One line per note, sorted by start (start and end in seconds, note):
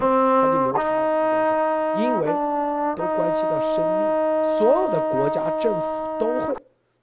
0.00 0.74 C4
0.76 2.23 D#4
2.23 2.97 D4
2.97 6.54 D#4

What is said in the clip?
他就牛叉了。我跟你说，因为。都关系到生命，所有的国家政府都会，